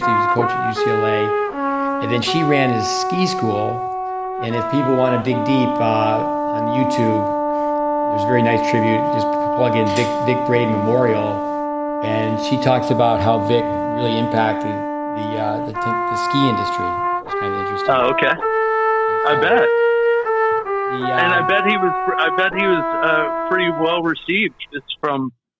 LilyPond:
\new Staff \with { instrumentName = "trombone" } { \time 4/4 \tempo 4 = 80 f'8 fis'8 gis'4 cis'4 fis'4~ | fis'2 e'4 d'4~ | d'1~ | d'1~ |
d'1~ | d'4 f'2 g'4 | e'8 a'4. ais'4 a'8 g'8 | fis'2 e'2 | }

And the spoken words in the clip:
She was a coach at UCLA, and then she ran his ski school. And if people want to dig deep uh, on YouTube, there's a very nice tribute. Just plug in Vic, Vic Braden Memorial, and she talks about how Vic really impacted the uh, the, t- the ski industry, which is kind of interesting. Oh, okay. with, I uh, bet. The and I uh, bet he was. I bet he was uh, pretty well received. It's from